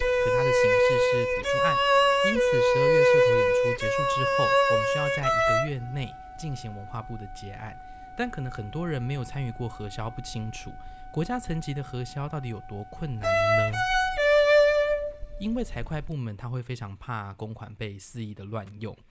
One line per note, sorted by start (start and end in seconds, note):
0.00 1.42 B4
1.43 2.35 C#5
2.35 3.76 B4
3.79 5.21 C#5
5.23 5.67 E5
5.67 13.23 F#5
13.23 13.70 E5
13.72 14.17 F#5
14.17 15.11 D5